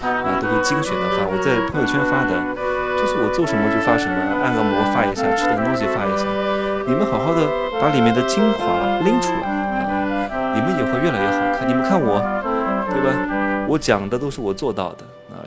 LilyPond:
<<
  \new Staff \with { instrumentName = "flute" } { \time 4/4 \tempo 4 = 140 fis'4 b'8 cis''8 d''4 cis''4 | b'2 d''2 | e''4 fis''2 g''4 | f''4 e''4 d''2 |
e''2 f''4 e''4 | f''4 a''4 g''4. f''8 | e''2 f''4 e''4 | d''4 c''2 b'4 | }
  \new Staff \with { instrumentName = "oboe" } { \time 4/4 dis'8 e'8 fis'4 b'4 ais'4 | fis'2 b'2 | a'2 b'2 | a'4 g'8 a'8 b'2 |
c''1~ | c''2. b'4 | g'1~ | g'8 f'8 e'4 a'4 g'4 | }
  \new Staff \with { instrumentName = "clarinet" } { \time 4/4 b8 cis'8 dis'8 e'8 fis'8 g'8 fis'8 e'8 | d'2 fis'2 | e'4 d'2. | c'8 d'8 e'8 fis'8 g'2~ |
g'2 a'4 g'4 | f'4. e'8 d'8 c'8 d'4 | c'2 d'4 c'4 | b4 c'4 d'2 | }
  \new Staff \with { instrumentName = "bassoon" } { \time 4/4 b,4 b4 fis2 | b,2 b2 | cis'4 d'8 cis'8 b8 a8 g4 | a8 b8 c'4 g2 |
c'4 b4 a4 c'8 ais8 | a8 g8 f4 g2 | c4 c'4 b4 c'4 | g4 a8 g8 fis4 g4 | }
>>